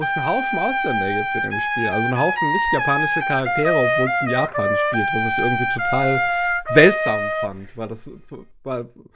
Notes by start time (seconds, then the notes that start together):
0.00 G5
1.50 G#5
1.91 G5
2.15 G#5
2.36 A#5
2.78 G#5
3.20 G5
3.44 F5
3.64 D#5
4.06 F5
4.26 D#5
4.53 D5
4.93 G5
5.78 F5
6.65 D#5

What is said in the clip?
es einen Haufen Ausländer gibt in dem Spiel. Also einen Haufen nicht japanische Charaktere, obwohl es in Japan spielt, was ich irgendwie total seltsam fand, weil das, weil